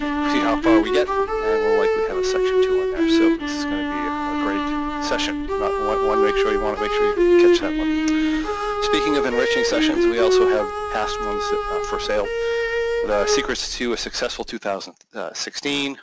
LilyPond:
\new Staff \with { instrumentName = "viola" } { \time 4/4 \tempo 4 = 142 d'4. e'8 fis'8 g'8 a'4~ | a'4 fis'2 e'4 | d'1~ | d'4 g'2. |
gis'4 f'4 dis'2 | gis'2 ais'4 dis'8 f'8 | fis'4 gis'2.~ | gis'4 ais'2 gis'4 | }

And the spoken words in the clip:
see how far we get, and we'll likely have a section two in there. So this is going to be a great session. Not one, one, make sure you want to make sure you catch that one. Speaking of enriching sessions, we also have past ones uh, for sale. The Secrets to a Successful 2016.